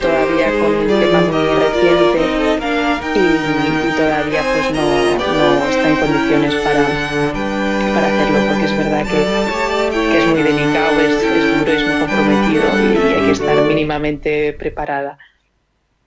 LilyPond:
<<
  \new Staff \with { instrumentName = "violin" } { \time 4/4 \tempo 4 = 139 c''2 d''4 dis''4 | d''4 dis''4 f''4 g''4~ | g''2 gis''4 ais''4 | g''2. fis''4~ |
fis''4 g''2.~ | g''4 a''2 g''4 | fis''2 g''4 fis''4 | g''8 fis''16 g''16 fis''4 e''4 d''4 | }
  \new Staff \with { instrumentName = "violin" } { \time 4/4 g'4 gis'2 ais'4~ | ais'4. a'8 ais'2~ | ais'2 c''4 dis''4 | d''4 c''4 ais'8 a'4.~ |
a'4 b'2.~ | b'4 d''4 cis''8 d''8 cis''4 | a'1 | b'4 a'4. g'8 fis'4 | }
  \new Staff \with { instrumentName = "viola" } { \time 4/4 dis'2 f'4 g'4 | f'4 dis'4 d'4 dis'4~ | dis'2. f'4 | g'8 f'8 dis'4 e'4 d'4~ |
d'1~ | d'4 a'4 g'4 e'4 | d'2 e'4 d'4~ | d'2 cis'4 a4 | }
  \new Staff \with { instrumentName = "cello" } { \time 4/4 c'8 ais8 gis4 g8 f8 dis4 | ais4 c'4 ais4 dis'4 | dis4 dis'8 d'8 c'4 ais4 | b4 c'4 cis'4 d'4 |
d4 g2.~ | g4 fis8 g8 a2 | d4 d'4 cis'4 d'4 | g4 a8 g8 a8 g,8 d4 | }
>>